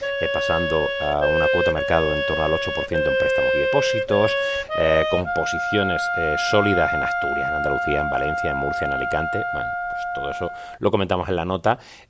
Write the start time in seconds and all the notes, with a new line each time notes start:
0.01 C#5
1.19 C5
1.74 C#5
2.91 C5
4.08 C#5
4.68 D#5
5.23 F5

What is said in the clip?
eh, pasando a una cuota de mercado en torno al 8% en préstamos y depósitos, eh, con posiciones eh, sólidas en Asturias, en Andalucía, en Valencia, en Murcia, en Alicante. Bueno, pues todo eso lo comentamos en la nota,